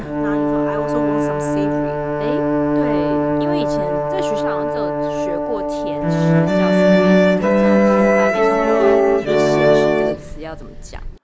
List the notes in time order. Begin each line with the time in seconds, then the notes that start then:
0.00 D3 D4 A4 F#5
6.02 E3
6.46 F#3 D5
7.39 G3 B4 E5
8.31 A3 C#4 A4
8.76 G4
9.22 D3 A3 F#4 D5